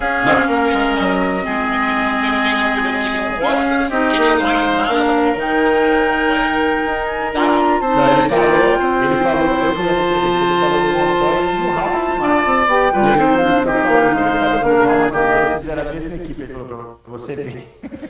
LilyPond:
<<
  \new Staff \with { instrumentName = "flute" } { \time 4/4 \tempo 4 = 123 f''2 dis''2~ | dis''2. f''4 | dis''4 f''2 g''4~ | g''2~ g''8 gis''8 ais''4 |
a''4 g''2. | a''1~ | a''2 g''4. f''8 | dis''8 f''2~ f''8 dis''4 | }
  \new Staff \with { instrumentName = "oboe" } { \time 4/4 gis'4 ais'2 gis'4~ | gis'1 | g'4 c''4 ais'2~ | ais'1 |
c''4 d''4 c''2~ | c''1~ | c''4 d''4. b'8 c''4 | g'4 c''4 ais'8 gis'8 g'4 | }
  \new Staff \with { instrumentName = "clarinet" } { \time 4/4 cis'2. c'4~ | c'2. cis'4 | dis'2 d'4 dis'4~ | dis'2. f'4 |
dis'4 f'2 e'4 | f'1~ | f'2 g'8 f'8 dis'8 d'8 | dis'2 d'4 ais4 | }
  \new Staff \with { instrumentName = "bassoon" } { \time 4/4 cis'8 c'8 ais8 gis8 fis4 gis4~ | gis2. cis'4 | c'8 ais8 gis4 ais4 dis4~ | dis2 dis'4 d'4 |
c'4 ais4 c'2 | f1 | f'8 e'8 d'8 c'8 b8 g8 c'4~ | c'8 ais8 gis4 ais4 dis4 | }
>>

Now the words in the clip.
Massa foi perguntado esses dias numa entrevista quem que é o piloto que ele não gosta, quem que é o mais mala da Fórmula 1. Ele falou assim: é, o Montoya não, não dá, não. Não, ele falou, ele falou, eu vi essa entrevista, ele falou o Montoya e o Ralf Schumacher. E aí o entrevistou, falou, o entrevistador falou, não, mas os dois fizeram a mesma equipe. Ele falou, pra você ver.